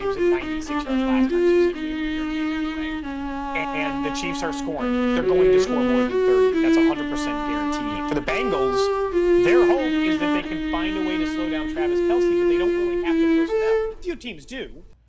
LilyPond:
\new Staff \with { instrumentName = "viola" } { \time 4/4 \tempo 4 = 138 g'8 f'8 dis'8 d'8 c'4 f'4 | dis'2. cis'4~ | cis'2. b4 | fis4 b4 fis'4 e'4 |
d'2. g'4~ | g'4 f'4. dis'4 d'8 | dis'2. f'4~ | f'2 e'4 a'4 | }